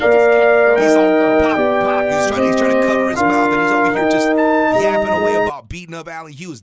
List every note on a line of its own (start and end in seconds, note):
0.00 0.77 A#3
0.00 1.55 A#4
0.00 0.79 D5
0.00 0.75 F5
0.75 1.56 D#4
0.75 1.55 D#5
0.75 2.33 G5
1.55 2.35 B3
1.55 3.13 G4
1.55 2.34 D5
2.35 3.14 C4
2.35 3.13 C5
2.35 3.16 D#5
3.15 3.96 D4
3.15 3.92 F4
3.15 4.70 A#4
3.15 3.95 F5
3.92 5.50 D#4
3.92 4.74 D#4
3.92 4.34 G5
4.37 4.73 A5
4.70 5.13 G3
4.70 5.49 D#5
4.70 5.50 A#5
5.14 5.50 G#3